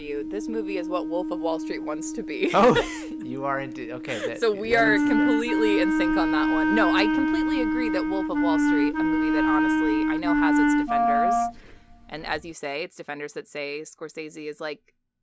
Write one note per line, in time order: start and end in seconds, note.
0.00 4.78 D#4
4.78 5.42 D4
5.45 8.31 D#4
8.31 8.92 D4
8.92 10.20 D#4
10.22 10.86 D4
10.86 11.50 A#3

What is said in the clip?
you. This movie is what Wolf of Wall Street wants to be. Oh, you are indeed okay. that- so we are evidence is there. completely in sync on that one. No, I completely agree that Wolf of Wall Street, a movie that honestly I know has its defenders, and as you say, it's defenders that say Scorsese is like